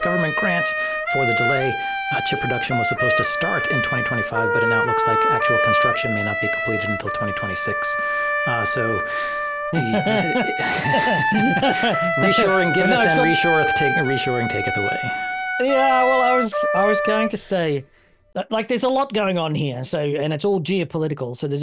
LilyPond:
\new Staff \with { instrumentName = "trumpet" } { \time 4/4 \tempo 4 = 111 dis''2 f''4 g''4~ | g''4 f''8 dis''8 d''2 | ais'4 a'4 d''4 e''4~ | e''4 d''2.~ |
d''2 fis''2 | a''4 g''8 fis''8 e''4 fis''4 | g''2 fis''2~ | fis''4 e''4. d''4. | }